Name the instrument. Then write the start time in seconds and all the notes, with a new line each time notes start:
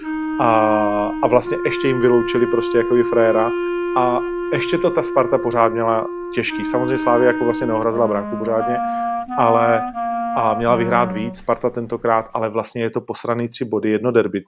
clarinet
0.00 D#4
1.42 F4
6.46 D#4
7.87 G#3
8.56 A#3
9.26 B3
9.92 A#3
10.66 F#3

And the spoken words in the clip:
A, a vlastně ještě jim vyloučili prostě jako frajera a ještě to ta Sparta pořád měla těžký. Samozřejmě Slávě jako vlastně neohrazila branku pořádně, ale a měla vyhrát víc, Sparta tentokrát, ale vlastně je to posraný tři body, jedno derby,